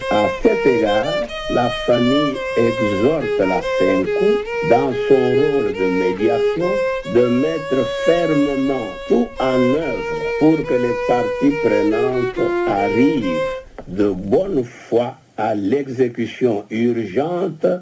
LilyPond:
\new Staff \with { instrumentName = "violin" } { \time 4/4 \tempo 4 = 141 c''4 ais'4 c''8 d''8 dis''4~ | dis''8 d''4 c''2 gis'8 | ais'8 c''4 gis'4 ais'4 gis'8~ | gis'4. ais'4 gis'4 c''8~ |
c''8 cis''2.~ cis''8~ | cis''2 c''4 ais'4~ | ais'4 b'2 ais'4 | gis'8 fis'8 f'4 ais'4 c''4 | }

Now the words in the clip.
À cet égard, la famille exhorte la CENCO dans son rôle de médiation de mettre fermement tout en œuvre pour que les parties prenantes arrivent de bonne foi à l'exécution urgente